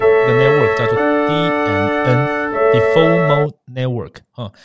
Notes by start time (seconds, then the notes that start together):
0.00 A3 A4 C#5 E5
0.95 D4 D5 F#5
2.52 A3 C#5 E5